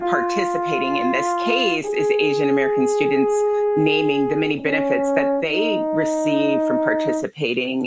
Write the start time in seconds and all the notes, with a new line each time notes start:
0.00 F4
1.83 G#4
4.56 C#4
5.43 D#4